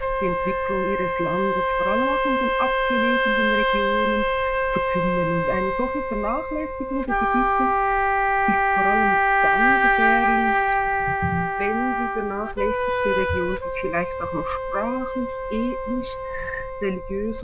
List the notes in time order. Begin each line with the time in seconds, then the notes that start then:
0.00 C5
7.07 G4
12.57 B4
13.60 C5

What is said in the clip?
die Entwicklung ihres Landes, vor allem auch in den abgelegenen Regionen, zu kümmern. Und eine solche Vernachlässigung der Gebiete ist vor allem dann gefährlich, wenn die vernachlässigte Region sich vielleicht auch noch sprachlich, ethnisch, religiös